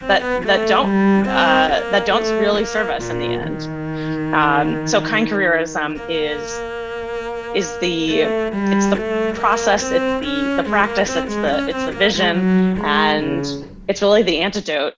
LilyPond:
\new Staff \with { instrumentName = "cello" } { \time 4/4 \tempo 4 = 141 c'8 b8 a4 g4 c'4 | ais4 a4 ais4 ais,4 | dis1~ | dis2 ais2~ |
ais2. a4 | g4 a4 ais4 c'4 | cis'4 gis8 ais8 c'8 gis8 cis'8 c'8 | ais8 gis8 fis4 gis4 cis4 | }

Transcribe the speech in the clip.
that that don't uh, that don't really serve us in the end um, so kind careerism is is the it's the process it's the the practice it's the it's the vision and it's really the antidote